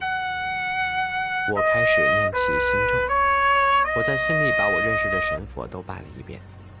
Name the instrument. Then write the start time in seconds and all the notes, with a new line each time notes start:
trumpet
0.00 F#5
1.55 D#5
2.33 B4
3.08 C#5
3.84 D#5